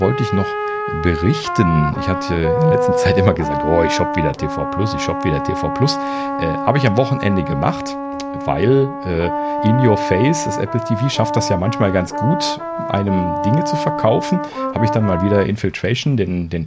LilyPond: \new Staff \with { instrumentName = "trombone" } { \time 4/4 \tempo 4 = 124 gis'2. f'4 | cis'4 b2 d'4~ | d'4 cis'2.~ | cis'1~ |
cis'2. d'4~ | d'2 e'4 d'4 | cis'4 d'4 e'4 d'4~ | d'2 c'8 d'8 e'4 | }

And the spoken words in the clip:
wollte ich noch berichten. Ich hatte in der letzten Zeit immer gesagt, oh, ich shop wieder TV Plus, ich shop wieder TV Plus. Äh, Habe ich am Wochenende gemacht weil äh, in your face, das Apple TV schafft das ja manchmal ganz gut, einem Dinge zu verkaufen. Habe ich dann mal wieder Infiltration, den, den